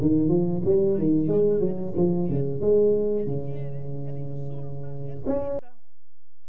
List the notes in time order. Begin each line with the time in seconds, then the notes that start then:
0.00 D#3
0.28 F3
0.64 G3
0.98 D#3
1.27 G#3
1.60 F#3
1.96 F3
2.29 C#3
2.60 G#3
3.26 C#3
5.26 C#4